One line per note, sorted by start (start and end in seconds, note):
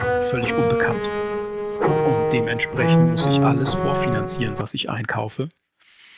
0.00 0.44 B3
0.46 0.90 A#3
0.90 1.83 G#3
1.86 2.79 D#3
2.79 3.21 E3
3.21 3.67 C#3
3.70 4.61 F#3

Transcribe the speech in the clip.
völlig unbekannt. Und dementsprechend muss ich alles vorfinanzieren, was ich einkaufe.